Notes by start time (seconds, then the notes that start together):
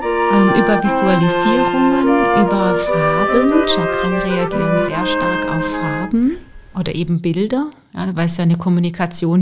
0.00 A#3 F4 D5 A#5
0.46 G5
0.82 C4 E4 C5
1.21 F3 F4 A5
2.01 A#3 D5 F5
2.45 A#4 D5
2.84 B3 G4 D5
3.25 C4 D#5
3.48 D4 B4
3.66 D#4 C5
3.87 F4
4.07 G4 D5
4.27 B4 C5
4.38 A4
4.49 G3 B4 D5
4.71 F4
4.88 G#3 D#4 C5
5.71 G#4